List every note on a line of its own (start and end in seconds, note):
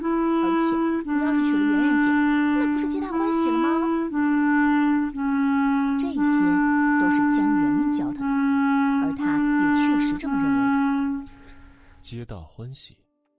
0.00 1.02 E4
1.04 3.07 D4
3.08 4.10 E4
4.10 5.11 D4
5.12 6.12 C#4
6.12 8.16 D4
8.16 9.17 C#4
9.17 10.18 D4
10.21 11.23 C#4